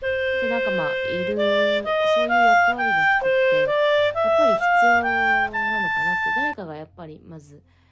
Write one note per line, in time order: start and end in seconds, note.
0.02 1.36 C5
1.36 1.82 D5
1.84 2.28 D#5
2.28 2.74 F5
2.77 3.21 G5
3.21 3.66 C5
3.66 4.12 D5
4.14 4.59 E5
4.59 5.02 F5
5.02 5.48 G5
5.52 6.54 A5